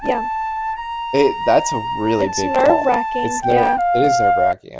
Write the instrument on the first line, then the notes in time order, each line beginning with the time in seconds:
flute
0.00 A5
0.76 A#5
2.26 A5
3.42 G5
3.77 F5